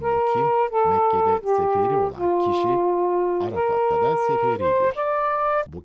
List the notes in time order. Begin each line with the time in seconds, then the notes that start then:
0.00 A#4
0.69 A4
1.41 G4
2.14 F4
3.52 A#4
4.58 C5
4.94 D5